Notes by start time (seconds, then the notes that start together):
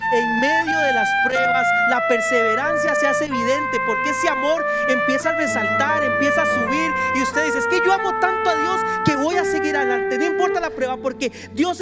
0.00 A5
0.66 G5
1.33 F5
1.95 E5
2.61 D5
3.31 C5
4.56 D5
5.23 E5
5.88 D5
6.66 C5
7.33 A#4
7.97 A4
9.31 G4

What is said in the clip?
en medio de las pruebas, la perseverancia se hace evidente porque ese amor empieza a resaltar, empieza a subir y usted dice, es que yo amo tanto a Dios que voy a seguir adelante, no importa la prueba porque Dios